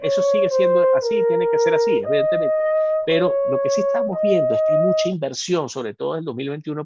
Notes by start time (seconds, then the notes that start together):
0.00 C#5
0.50 C5
1.02 A#4
2.04 D#5
3.08 C#5
4.12 D#5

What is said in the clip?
Eso sigue siendo así, tiene que ser así, evidentemente. Pero lo que sí estamos viendo es que hay mucha inversión, sobre todo en 2021